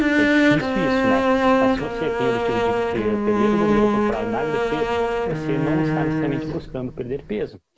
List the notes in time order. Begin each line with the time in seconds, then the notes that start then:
0.00 D4
0.60 C4
1.78 A#3
2.96 G#3
4.13 A#3
5.31 D#3